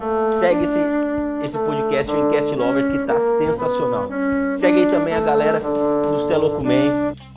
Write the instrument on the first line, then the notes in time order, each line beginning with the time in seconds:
bassoon
0.00 A3
0.49 D4
1.52 A3
2.06 D3
2.56 C#4
3.07 A#3
3.57 B3
4.08 C#4
4.59 D4
5.09 A3
5.61 D3
6.63 D4